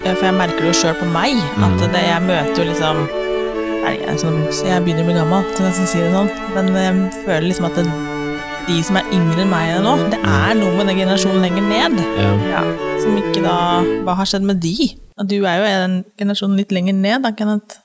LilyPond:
<<
  \new Staff \with { instrumentName = "violin" } { \time 4/4 \tempo 4 = 136 d''4 e''4 fis''2 | e''2 d''2 | cis''4 d''2 e''4~ | e''1~ |
e''4 fis''2.~ | fis''4 e''4 d''4 cis''4~ | cis''4 d''4 e''4 cis''4 | d''4 cis''8 b'4. a'4 | }
  \new Staff \with { instrumentName = "violin" } { \time 4/4 a'2. b'4~ | b'4 a'4. gis'8 a'4~ | a'1~ | a'1~ |
a'1 | b'2 gis'4 a'4~ | a'2 b'4 a'4~ | a'8 gis'8 a'4. gis'8 e'4 | }
  \new Staff \with { instrumentName = "viola" } { \time 4/4 fis'4 e'4 d'2~ | d'4 cis'4 d'8 e'8 fis'4 | e'4 fis'2 cis'4~ | cis'1~ |
cis'4 d'2.~ | d'4 e'2.~ | e'4 fis'4 e'2 | d'8 e'8 fis'4 e'8. d'16 cis'4 | }
  \new Staff \with { instrumentName = "cello" } { \time 4/4 d'4 cis'4 d'8 cis'8 b8 a8 | g4 a4 b4 a4~ | a4 d2 a4~ | a1~ |
a4 d2 d'8 cis'8 | b8 a8 gis4 e4 a4~ | a8 gis8 fis4 gis4 a8 cis'8 | fis8 e8 d4 e4 a,4 | }
>>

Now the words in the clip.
For jeg merker det jo sjøl på meg, Mm. at det, jeg møter jo liksom jeg, sånn- jeg begynner å bli gammel, så jeg si det sånn, men jeg føler liksom at det, de som er yngre enn meg nå, det Mm. er noe med den generasjonen lenger ned. Ja, Ja, som ikke da Hva har skjedd med de? Og du er jo en generasjon litt lenger ned, da, Kenneth.